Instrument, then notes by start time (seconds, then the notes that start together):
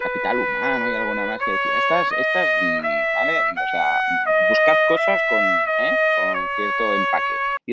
trumpet
0.00 B4
1.39 C#5
2.10 D#5
2.82 E5
3.56 F#5
4.25 D#5
4.96 E5
5.66 D#5
6.33 C#5